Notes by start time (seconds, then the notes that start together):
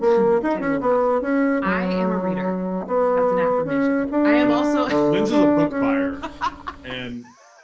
0.00 A#3
0.42 D#4
0.59 C#4
0.80 B3
1.21 C#4
1.64 F#3
2.87 B3
3.65 C#4
4.11 D4
4.87 D3
5.30 D4
5.70 C#4